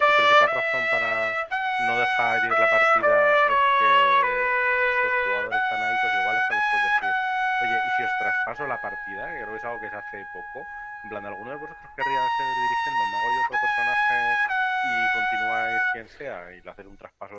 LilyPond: \new Staff \with { instrumentName = "trumpet" } { \time 4/4 \tempo 4 = 120 d''4 e''2 fis''4~ | fis''4 e''4 d''4 cis''4~ | cis''8 b'2~ b'8 fis''4~ | fis''4 gis''4 fis''2~ |
fis''4 gis''2.~ | gis''1 | ais''2. gis''4~ | gis''4 fis''2. | }